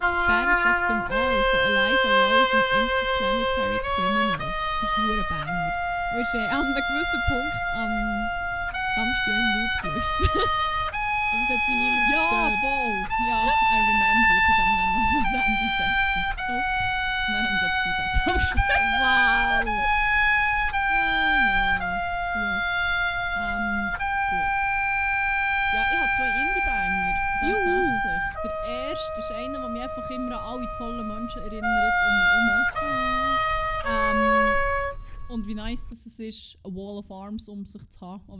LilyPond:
\new Staff \with { instrumentName = "oboe" } { \time 4/4 \tempo 4 = 55 f'4 c''2~ c''8 cis''8 | dis''4 f''2. | fis''4 dis''4 gis''2 | a''2 g''4 fis''4~ |
fis''4 g''4 gis''4 g''4 | f''2 g''2~ | g''2 dis''2~ | dis''4 f''4 dis''4 cis''4 | }